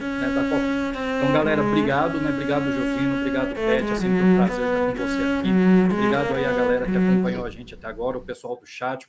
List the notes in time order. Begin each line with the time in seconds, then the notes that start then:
0.00 C#4
0.94 C4
1.43 G#3
1.91 C#4
3.55 A3
3.80 G#3
4.00 F#3
4.48 B3
4.97 C#4
5.44 F#3
5.91 G#3
6.14 A#3
6.35 B3
6.86 F#3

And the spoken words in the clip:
né, da Copinha. Então, galera, obrigado, né? Obrigado, Josino, obrigado, Pet, é sempre um prazer estar com você aqui. Obrigado aí a galera que acompanhou a gente até agora, o pessoal do chat, o